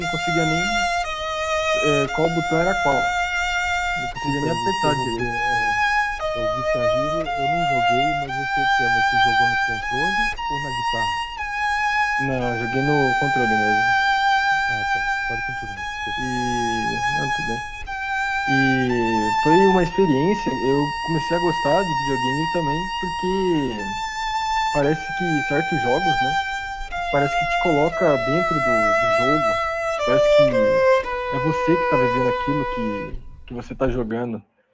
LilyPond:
\new Staff \with { instrumentName = "violin" } { \time 4/4 \tempo 4 = 58 f''4 dis''4 f''2 | ais''4 gis''4 dis''4 f''4 | g''4. gis''8 ais''4 gis''4 | g''2.~ g''16 gis''8.~ |
gis''4~ gis''16 g''4 a''4 ais''8.~ | ais''2. a''4 | g''2 f''4 e''4~ | e''4 d''8 c''8 b'2 | }